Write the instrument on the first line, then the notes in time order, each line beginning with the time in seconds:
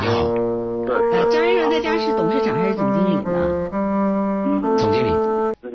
bassoon
0.01 A#2
0.92 A#3
1.83 A3
2.76 G3
3.23 F3
3.70 G3
4.62 A3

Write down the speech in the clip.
你好，是是。张先生在家是董事长还是总经理呢？嗯，总经理。